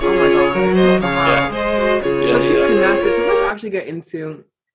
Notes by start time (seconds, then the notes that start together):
0.00 C#4 F4 G#4 C#5
0.52 F#3 F#4 A#4
0.74 C5 D#5
1.00 C#3 G#4 C#5 F5
1.49 G#3 C5 D#5
1.77 F#4
2.01 C#3 F4 G#4 C#5
2.55 C#4
2.74 C4
3.01 A#3 A#4
3.27 G4